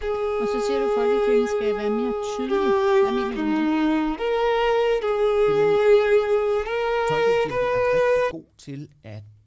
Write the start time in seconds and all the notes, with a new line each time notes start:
0.01 G#4
2.48 G4
3.35 D#4
4.18 A#4
5.01 G#4
6.65 A#4
7.50 B4